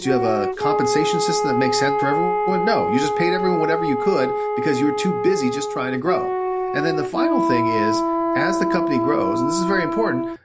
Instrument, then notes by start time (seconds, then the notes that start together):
saxophone
0.00 F#4
0.56 G#4
6.00 F#4
7.10 E4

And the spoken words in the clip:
Do you have a compensation system that makes sense for everyone? No, you just paid everyone whatever you could because you were too busy just trying to grow. And then the final thing is, as the company grows, and this is very important,